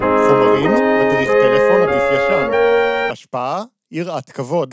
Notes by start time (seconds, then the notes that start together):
0.00 G#3 C4 D#4 G#4
0.60 C4 D#4 G#4 D#5
1.24 G#3 G#4 C5
1.85 C#4 C#5 F5
2.46 A#3 A#4 G5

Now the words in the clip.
חומרים, מדריך טלפון עדיף ישן. השפעה, יראת כבוד.